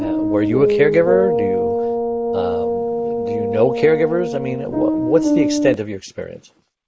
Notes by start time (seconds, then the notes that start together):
0.00 D#4
0.51 G#3
1.05 A#3
4.72 D#4
5.23 D4